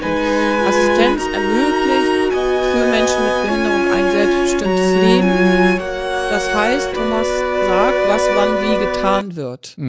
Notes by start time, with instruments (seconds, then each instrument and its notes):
0.00 cello G#3, viola D#4, violin B4 G#5
0.59 viola F4
1.16 cello D#4, viola F#4, violin A#4 A#5
2.30 cello B3, violin D#5 G#5
3.47 cello C#4, viola F4, violin C#5
4.62 cello F#3, viola F#4, violin A#5
5.21 viola F4, violin G#5
5.78 cello A#3, viola F#4, violin F#5
6.93 cello B3, violin B4 D5